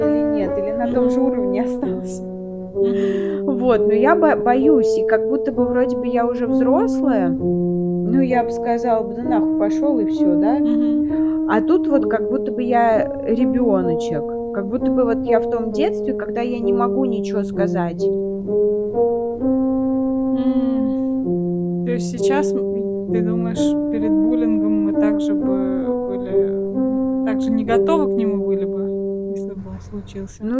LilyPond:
\new Staff \with { instrumentName = "tuba" } { \time 4/4 \tempo 4 = 65 d'8 cis'8 b4 fis4 g4 | gis4 a4 b4 c'4 | f4 ais4 dis'4 d'4 | dis'4 gis4 cis'8 c'8 ais4 |
c'8 ais8 gis4 g4 f8 g8 | gis8 ais8 c'2 f4 | g4 f8 d'8 dis'4 d'8 c'8 | b8 g8 c'4 g2 | }